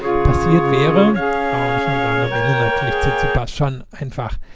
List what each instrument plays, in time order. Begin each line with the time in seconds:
0.00 cello C#3, saxophone F4, clarinet G#4, trumpet C#5
1.12 cello C#4, saxophone G#4, clarinet C#5, trumpet F5
2.27 cello A#3, saxophone A#4, trumpet G5
2.85 saxophone G#4